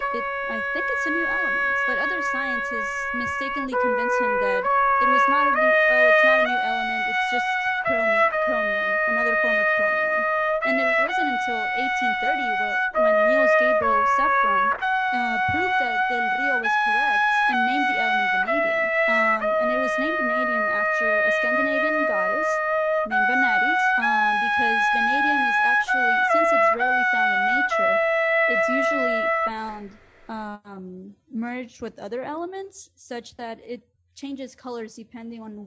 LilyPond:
\new Staff \with { instrumentName = "trumpet" } { \time 4/4 \tempo 4 = 65 cis''1 | b'4 cis''4 dis''4 fis''4~ | fis''8 e''8 dis''2~ dis''8 e''8 | fis''2 dis''4 cis''4 |
fis''2 gis''4 fis''4 | e''4 dis''2.~ | dis''4 fis''4 gis''2 | fis''8 e''8 fis''4 e''2 | }